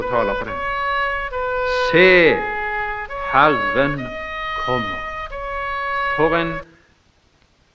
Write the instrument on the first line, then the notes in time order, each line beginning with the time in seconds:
oboe
0.00 B4
0.46 C#5
1.31 B4
2.23 G#4
3.08 C#5
3.97 D#5
5.30 C#5